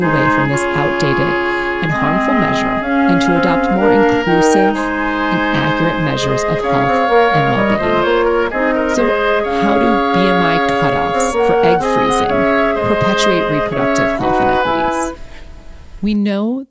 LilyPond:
<<
  \new Staff \with { instrumentName = "flute" } { \time 4/4 \tempo 4 = 127 c''4 cis''2. | dis''2 f''2~ | f''4 g''4 gis''2~ | gis''4 dis''4 f''2 |
dis''4 cis''4 dis''2 | f''1 | fis''4 gis''8 fis''8 e''4 dis''4~ | dis''4 e''4 fis''4 gis''4 | }
  \new Staff \with { instrumentName = "oboe" } { \time 4/4 gis'1~ | gis'1 | ais'2 c''2~ | c''2 cis''2~ |
cis''8 c''4 ais'8 gis'8 ais'8 c''4 | cis''1~ | cis''4 dis''4 cis''4 c''4~ | c''4 cis''4 b'2 | }
  \new Staff \with { instrumentName = "clarinet" } { \time 4/4 dis'4 f'2. | c'2 cis'2 | d'4 dis'2.~ | dis'4 gis'2 ais'4~ |
ais'8 f'4. dis'4 gis'4~ | gis'1 | ais'4 gis'2.~ | gis'2 fis'4 e'4 | }
  \new Staff \with { instrumentName = "bassoon" } { \time 4/4 gis4 cis2. | gis2 cis'4 c'4 | ais4 dis4 gis2~ | gis2 cis'8 c'8 ais8 gis8 |
g8 a8 ais4 c'4 gis4 | cis'2.~ cis'8 c'8 | ais4 c'4 cis'4 gis4~ | gis4 cis'4 dis'4 e'4 | }
>>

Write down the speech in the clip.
away from this outdated and harmful measure and to adopt more inclusive and accurate measures of health and well being. So, how do BMI cutoffs for egg freezing perpetuate reproductive health inequities? We know